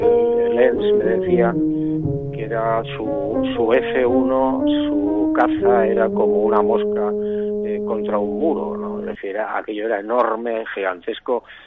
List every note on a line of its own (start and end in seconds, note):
0.00 0.76 A#3
0.76 1.02 G#3
1.03 1.26 F#3
1.26 1.51 F3
1.51 2.02 D#3
2.03 3.03 C#3
3.03 3.29 C#4
3.32 3.55 C4
3.55 4.06 A#3
4.08 4.58 C4
4.58 5.06 D4
5.06 5.57 D#4
5.60 6.11 G3
6.11 9.15 G#3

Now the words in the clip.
El, Lens me decía que era su, su F1, su caza era como una mosca eh, contra un muro, ¿no? Es decir, aquello era enorme, gigantesco.